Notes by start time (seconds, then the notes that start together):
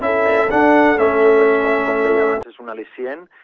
0.00 C#4 E4 A4 E5
0.50 D4 F#5
0.96 A3 C#4 E5